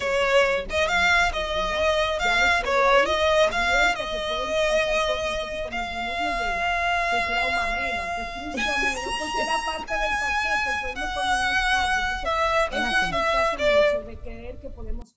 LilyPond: \new Staff \with { instrumentName = "violin" } { \time 4/4 \tempo 4 = 137 cis''4. dis''8 f''4 dis''4~ | dis''4 f''4 cis''4 dis''4 | f''4 dis''2.~ | dis''4 f''2.~ |
f''2.~ f''8 gis''8~ | gis''8 ais''2 gis''4.~ | gis''4 fis''2. | e''4 fis''4 e''4 d''4 | }